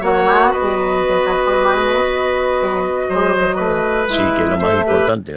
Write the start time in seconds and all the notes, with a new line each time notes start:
0.00 A#3 F#4 C#5 F#5
0.51 B3 B4 D#5
3.08 F#3 C5
3.55 A3 B4
4.07 G#3 E4 E5
4.59 A3 A4 C5
4.86 G4 B4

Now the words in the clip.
lo demás, eh, intentar formarme en todo lo que pueda. Sí, que es lo más importante.